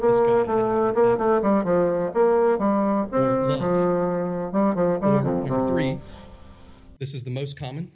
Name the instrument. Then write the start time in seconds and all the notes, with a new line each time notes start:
bassoon
0.00 A#3
0.46 A3
0.94 A#3
1.17 A3
1.42 G3
1.64 F3
2.13 A#3
2.58 G3
3.11 C4
3.59 F3
4.52 G3
4.75 F3
5.00 G3
5.22 F2
5.48 C3